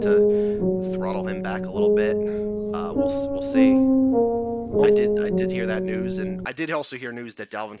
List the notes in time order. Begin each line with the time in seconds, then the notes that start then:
0.00 G#3
0.60 F#3
1.74 G#3
2.95 C#4
3.53 C4
4.12 A#3
4.72 G#3
5.29 F#3